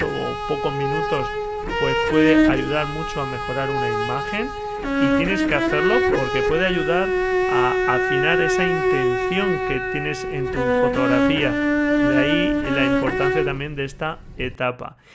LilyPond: \new Staff \with { instrumentName = "cello" } { \time 4/4 \tempo 4 = 142 gis'1 | ais'4 dis'4 gis'2~ | gis'2.~ gis'8 cis'8~ | cis'8 dis'8 e'8 fis'4 gis'4 fis'8~ |
fis'1~ | fis'1~ | fis'4 b4 cis'4 d'4~ | d'2 cis'4 fis'4 | }